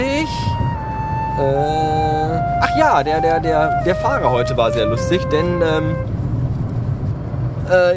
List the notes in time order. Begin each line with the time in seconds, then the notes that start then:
0.00 A#5
0.75 A5
1.53 G5
2.27 F5
3.04 G5
3.43 F5
3.80 D#5
4.57 D5
4.95 C5